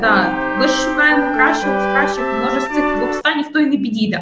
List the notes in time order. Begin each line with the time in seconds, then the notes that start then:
0.00 C3 D#4 G4 C5
0.55 C4
1.07 B3 D4 G5
1.33 A3 A4
1.61 G3 G4 B4
2.14 C4 E5 A5
2.69 D4 F#4 D5
2.97 A4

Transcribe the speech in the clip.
Да. Ми ж шукаємо кращого з кращих. Може з цих 200 ніхто і не підійде.